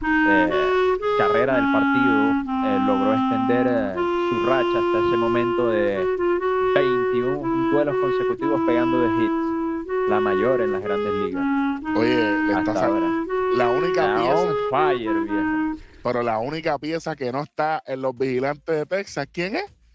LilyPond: \new Staff \with { instrumentName = "clarinet" } { \time 4/4 \tempo 4 = 122 dis'4 fis'4 gis'4 cis'4~ | cis'4 c'2. | f'1 | fis'8 f'8 fis'2 e'4 |
fis'4 e'2. | fis'2 gis'4 cis'4 | dis'2 e'4 fis'4~ | fis'4 gis'4 fis'8 e'8 dis'4 | }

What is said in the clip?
eh, carrera del partido eh, logró extender eh, su racha hasta ese momento de 21 duelos consecutivos pegando de hits la mayor en las grandes ligas Oye, le está hasta sa- ahora. la única Está pieza, on fire, viejo. pero la única pieza que no está en los vigilantes de Texas, ¿quién es?